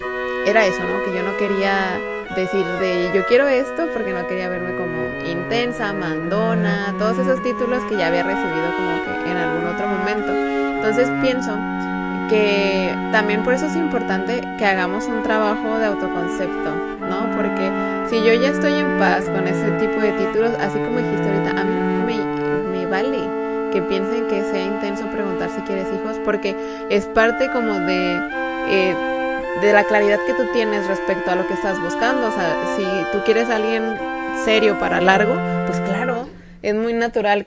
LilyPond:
<<
  \new Staff \with { instrumentName = "trumpet" } { \time 4/4 \tempo 4 = 53 dis''4 e''4 fis''8 e''8 dis''4~ | dis''2 cis''4 fis''4~ | fis''4 f''4 fis''2~ | fis''2. e''4 |
d''4 e''4 fis''2 | e''1 | f''4 g''4 a''2~ | a''4 g''4. f''4. | }
  \new Staff \with { instrumentName = "violin" } { \time 4/4 b'2 cis''4 b'4~ | b'2. ais'4 | gis'2 ais'2~ | ais'4 b'4 fis'8 g'8 a'4~ |
a'1~ | a'1~ | a'4 c''2. | d''2 c''2 | }
  \new Staff \with { instrumentName = "clarinet" } { \time 4/4 fis'4 gis'4 fis'2~ | fis'2. cis'8 fis'8 | dis'8 b8 cis'2.~ | cis'4 d'2 cis'4 |
d'4 cis'4 d'2 | cis'1 | d'4 e'4 f'2~ | f'2 e'4 a'4 | }
  \new Staff \with { instrumentName = "cello" } { \time 4/4 b4 gis4 ais4 b4 | b,8 cis8 dis8 f8 fis8 gis8 ais8 dis'8 | b8 gis8 cis'8 cis8 fis2~ | fis4 b4 a4 g4 |
fis4 e8 a8 d8 e8 fis8 d8 | a1 | d'4 c'4 f'4 e'4 | d'8 c'8 ais4 c'4 f4 | }
>>